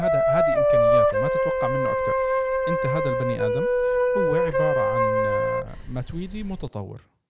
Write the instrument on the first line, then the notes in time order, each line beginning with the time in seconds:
flute
0.00 E5
0.55 D5
1.12 C5
3.37 B4
4.52 C5